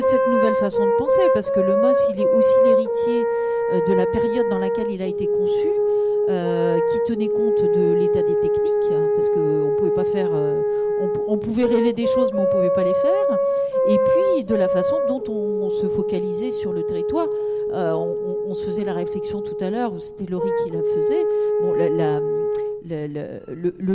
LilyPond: \new Staff \with { instrumentName = "horn" } { \time 4/4 \tempo 4 = 84 c''4 ais'8 c''8 cis''4 c''4 | ais'2. gis'4~ | gis'4 ais'4 gis'2~ | gis'1~ |
gis'16 ais'8 c''8 cis''2 c''8.~ | c''16 cis''4 gis'2~ gis'8.~ | gis'1~ | gis'8 ais'8 gis'2. | }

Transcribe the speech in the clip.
cette nouvelle façon de penser, parce que le MOS, il est aussi l'héritier euh, de la période dans laquelle il a été conçu. Euh, qui tenait compte de l'état des techniques, hein, parce que on pouvait pas faire, euh, on, pouvait rêver des choses, mais on pouvait pas les faire. Et puis de la façon dont on, se focalisait sur le territoire. on, se faisait la réflexion tout à l'heure, c'était Laurie qui la faisait. Bon, la, le,